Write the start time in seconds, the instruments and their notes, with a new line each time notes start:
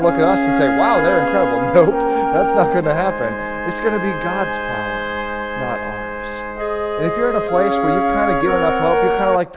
0.00 bassoon C#4, clarinet C#4, oboe G#4, flute F5
0.92 bassoon B3
1.88 bassoon A#3, oboe A#4, flute G5
2.79 bassoon G#3, clarinet D#4, oboe C5, flute G#5
6.56 clarinet G#4, flute D#5
7.48 bassoon C#4, oboe C#5, flute F5
8.43 bassoon C4, clarinet A#4, flute F#5
8.91 bassoon A#3